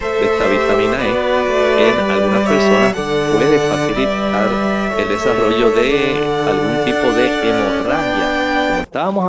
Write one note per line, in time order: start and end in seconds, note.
0.00 0.99 A3
0.00 0.47 A4
0.00 0.97 C5
0.00 0.99 E5
0.47 0.97 G4
0.97 1.47 B3
0.97 1.98 F#4
0.97 2.43 B4
0.97 2.46 D5
1.47 1.96 A3
1.97 2.95 G3
1.97 2.92 G4
2.43 2.92 C#5
2.43 2.93 E5
2.92 3.93 D3
2.92 3.91 A4
2.92 4.90 D5
2.92 3.91 F#5
3.93 4.92 G3
3.93 4.90 B4
3.93 5.91 E5
4.90 5.89 A3
4.90 7.85 A4
4.90 5.88 C#5
5.88 6.87 D3
5.88 8.83 D5
5.88 7.88 F#5
6.90 7.39 D4
7.39 7.85 C#4
7.85 8.83 B3
7.85 8.83 D4
7.85 8.84 G5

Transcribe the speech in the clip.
de esta vitamina E en algunas personas puede facilitar el desarrollo de algún tipo de hemorragia, como estábamos